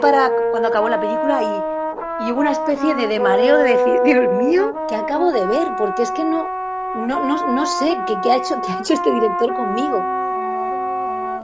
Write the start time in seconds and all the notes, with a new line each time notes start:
0.00 A#3
0.78 D#4
2.00 E4
2.34 D#4
2.74 C#4
3.16 B3
4.55 C#4
4.73 D#4
5.12 C#4
5.32 F#4
7.12 F4
7.88 F#4
8.88 F4
9.47 F#4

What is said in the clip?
para cuando acabó la película y, hubo una especie de, mareo de decir, Dios mío, ¿qué acabo de ver? Porque es que no, no, no, sé qué, ha hecho, qué ha hecho este director conmigo.